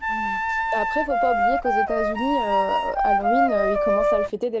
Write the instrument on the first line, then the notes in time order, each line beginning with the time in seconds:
flute
0.00 A5
1.08 F5
1.63 G5
1.87 D#5
2.14 A#5
2.94 G5
3.22 F5
3.48 D#5
3.74 D5